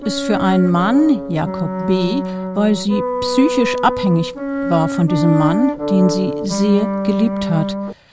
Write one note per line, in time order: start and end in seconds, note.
0.00 0.72 C#4
0.72 1.44 C#3
1.44 2.87 F#3
2.87 4.32 B3
4.34 5.06 C#4
5.06 5.77 D4
5.77 6.48 D3
6.48 7.92 G3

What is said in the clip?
es für einen Mann, Jakob B., weil sie psychisch abhängig war von diesem Mann, den sie sehr geliebt hat.